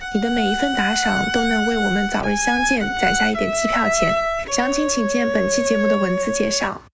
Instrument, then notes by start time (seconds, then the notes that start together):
violin
0.00 F#5
2.23 G#5
2.80 F#5
3.34 E5
4.47 C#5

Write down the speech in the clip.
你的每一份打赏都能为我们早日相见攒下一点机票钱。详情请见本期节目的文字介绍。